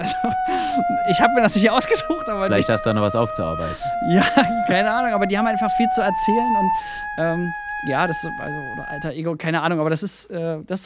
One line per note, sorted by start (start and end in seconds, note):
0.00 0.71 F#5
0.71 1.47 F5
1.49 3.77 D#5
3.79 5.31 F5
5.32 6.06 F#5
6.06 6.80 A5
6.80 9.08 G#5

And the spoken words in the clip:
Also ich habe mir das nicht ausgesucht, aber. Vielleicht die, hast du da noch was aufzuarbeiten. Ja, keine Ahnung, aber die haben einfach viel zu erzählen und ähm, ja, das also, oder alter Ego, keine Ahnung, aber das ist, äh, das ist